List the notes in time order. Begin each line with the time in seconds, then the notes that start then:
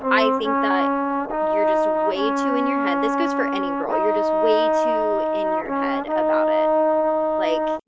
0.00 C4
0.42 C#4
1.30 D#4
2.15 C#4
3.91 D#4
5.65 C#4
6.06 D#4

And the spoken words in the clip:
I think that you're just way too in your head. This goes for any girl. You're just way too in your head about it. Like